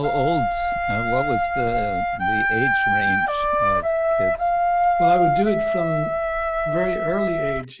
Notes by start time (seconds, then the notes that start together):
0.02 F5
2.19 G5
3.27 D5
3.82 E5
4.37 F5
5.43 E5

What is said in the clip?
old? Uh, what was the the age range of kids? Well, I would do it from very early age,